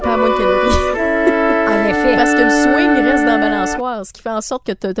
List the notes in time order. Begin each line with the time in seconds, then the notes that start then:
0.00 B3 F#4 B4 D5
0.92 C#4 E4 A4 E5
1.87 D4 F#5